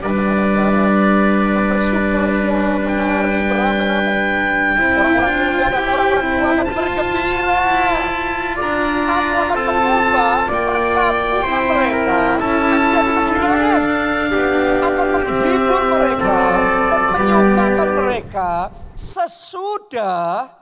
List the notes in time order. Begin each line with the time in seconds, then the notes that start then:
0.00 G3 D4 B4 D5
2.87 G5
4.76 C4 E4 C5
5.24 D4 F4
5.72 E4 G4
6.19 C4 E4
6.64 F4 A5
7.63 E4
8.55 D4 D5 A#5
9.52 C4 A4 A5
10.47 A#3 D5 G5
11.43 C4 E4 C5
11.91 A#4
12.39 C#4 A4 A5
13.34 D4 F5
14.31 B3 G4
15.22 C4 E5
16.19 F#3 A4 D5
17.13 G3 B3 G4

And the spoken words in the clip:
anak-anak darah akan bersukaria, menari, beramai-ramai. Orang-orang muda dan orang-orang tua akan bergembira. Aku akan mengubah perkabungan mereka menjadi kegirangan. Akan menghibur mereka dan menyukakan mereka sesudah